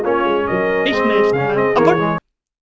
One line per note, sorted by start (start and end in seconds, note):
0.00 0.24 A#3
0.00 0.91 C#4
0.00 0.43 F4
0.00 0.46 C#5
0.24 0.46 G#3
0.46 0.89 F#3
0.46 0.91 A#4
0.46 1.32 D#5
0.89 1.32 G#3
0.89 1.35 C4
0.89 2.18 G#4
1.32 1.75 C#3
1.32 1.53 C#4
1.32 1.54 F5
1.53 1.75 C4
1.53 1.76 D#5
1.75 2.18 E3
1.75 1.97 A#3
1.75 2.18 C#5
1.99 2.18 G#3